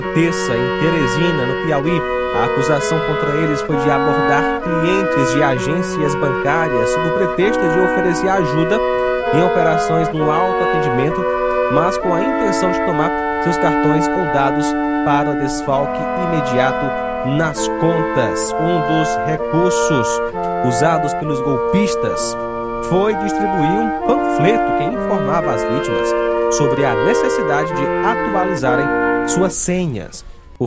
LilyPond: <<
  \new Staff \with { instrumentName = "flute" } { \time 4/4 \tempo 4 = 65 cis''2 dis''4 e''4 | fis''4 dis''4 cis''4 dis''4 | b'4 dis''4 f''4 fis''4 | d''4 e''4 fis''2~ |
fis''4 e''2 c''4 | f''4 d''4 f''4 d''4~ | d''4 g''4 f''4 dis''4 | d''4 c''2 ais'4 | }
  \new Staff \with { instrumentName = "oboe" } { \time 4/4 ais'2 b'2 | cis''4 b'4. ais'8 b'4 | fis'4 b'2 cis''4 | b'4 a'2.~ |
a'4 b'2 a'4 | c''4 ais'4 a'4 ais'4~ | ais'2.~ ais'8 c''8~ | c''8 ais'4. a'4 f'4 | }
  \new Staff \with { instrumentName = "clarinet" } { \time 4/4 fis'2. gis'4 | cis'4 dis'8 e'8 fis'2 | dis'4 fis'4 gis'4 fis'4~ | fis'4 e'4 d'2~ |
d'4 b2 e'4 | f'1~ | f'4 dis'4 f'4 g'8 f'8~ | f'4 g'4 f'8 dis'8 d'4 | }
  \new Staff \with { instrumentName = "bassoon" } { \time 4/4 fis2 b8 ais8 gis4 | ais4 b4 fis4 b4 | b,4 b4 ais8 gis8 ais4 | b4 cis'4 d'2~ |
d'4 gis2 a4~ | a4 ais4 f4 ais4 | ais,4 dis'4 d'4 g8 a8 | ais4 dis4 f4 ais,4 | }
>>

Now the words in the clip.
terça em Teresina, no Piauí. A acusação contra eles foi de abordar clientes de agências bancárias sob o pretexto de oferecer ajuda em operações no autoatendimento, mas com a intenção de tomar seus cartões ou dados para desfalque imediato nas contas. Um dos recursos usados pelos golpistas foi distribuir um panfleto que informava as vítimas sobre a necessidade de atualizarem suas senhas. O